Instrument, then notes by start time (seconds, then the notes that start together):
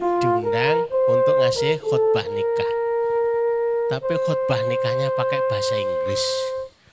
horn
0.00 F4
0.42 A#4
0.90 C5
1.55 A#4
1.82 A4
2.23 A#4
4.01 C5